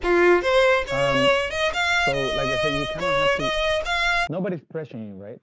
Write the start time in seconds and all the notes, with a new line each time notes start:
0.03 F4
0.41 C5
0.87 C#5
1.50 D#5
1.73 F5
2.13 D#5
2.99 C#5
3.39 D#5
3.85 F5